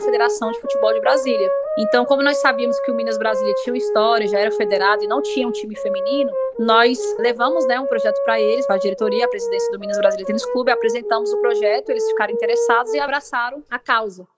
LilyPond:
\new Staff \with { instrumentName = "horn" } { \time 4/4 \tempo 4 = 147 gis'4 ais'8 cis''4 c''8 cis''4 | dis''4 cis''2. | c''4 gis'2.~ | gis'2 cis''4. c''8 |
ais'4 gis'8 ais'8 c''4 cis''4~ | cis''2 b'4 ais'4 | dis''4 cis''8 b'8 ais'4 gis'4~ | gis'4 a'4 ais'4. a'8 | }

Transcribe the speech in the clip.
Federação de Futebol de Brasília. Então, como nós sabíamos que o Minas Brasília tinha uma história, já era federado e não tinha um time feminino, nós levamos né, um projeto para eles, para a diretoria, a presidência do Minas Brasília Tênis Clube, apresentamos o projeto, eles ficaram interessados e abraçaram a causa.